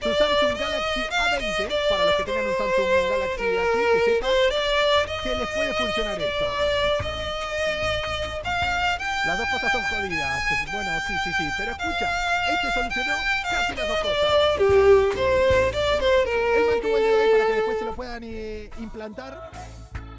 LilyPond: \new Staff \with { instrumentName = "violin" } { \time 4/4 \tempo 4 = 107 d''4 dis''4 f''8 dis''8 d''4 | c''2 ais'4. c''8 | d''4 dis''2 d''4~ | d''8 dis''2~ dis''8 f''4 |
g''2 gis''4 g''4~ | g''4 f''2 g''4 | f''8 dis''8 d''4 g'4 c''4 | d''8 c''8 ais'4 a'2 | }